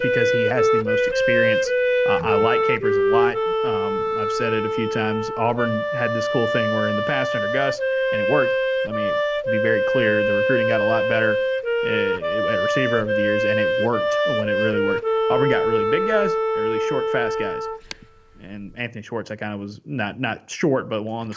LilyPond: \new Staff \with { instrumentName = "clarinet" } { \time 4/4 \tempo 4 = 108 b'4 a'8 b'8 c''4 b'4 | a'4 g'4 a'2~ | a'2 d''2~ | d''2 c''2 |
d''4 c''2.~ | c''4 ais'4 d''4. c''8~ | c''4 d''4 c''8 ais'8 a'4~ | a'1 | }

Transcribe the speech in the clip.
because he has the most experience. Uh, I like Capers a lot. Um, I've said it a few times. Auburn had this cool thing where in the past under Gus, and it worked. Let me be very clear: the recruiting got a lot better at receiver over the years, and it worked when it really worked. Auburn got really big guys and really short, fast guys. and Anthony Schwartz, I kind of was not not short, but on the Tweener.